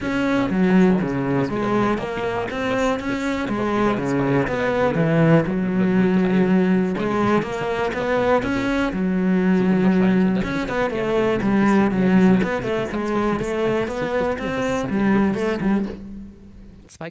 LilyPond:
\new Staff \with { instrumentName = "cello" } { \time 4/4 \tempo 4 = 121 cis'4 fis4 cis4 gis4 | ais4 c'4 cis'4 gis4 | cis4 b4 e4 fis4~ | fis2 gis4 ais4 |
b4 cis'4 fis2~ | fis4 cis'8 b8 a4 g4 | fis4 b8 a8 gis4 a4 | b4 c'4 g4 a8 g8 | }